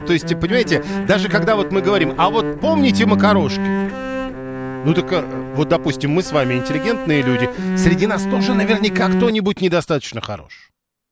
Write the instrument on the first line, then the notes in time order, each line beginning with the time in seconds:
cello
0.00 D3
0.21 E3
0.46 F#3
0.64 D3
0.85 G3
1.07 F#3
1.28 E3
1.53 D3
1.72 C3
2.15 D3
2.60 G2
3.46 G3
3.90 C4
4.32 C3
6.24 C4
7.10 B3
7.57 F#3
8.01 G3
8.85 F#3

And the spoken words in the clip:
То есть, понимаете, даже когда вот мы говорим, а вот помните макарошки? Ну, так э, вот, допустим, мы с вами интеллигентные люди. Среди нас тоже наверняка кто-нибудь недостаточно хорош.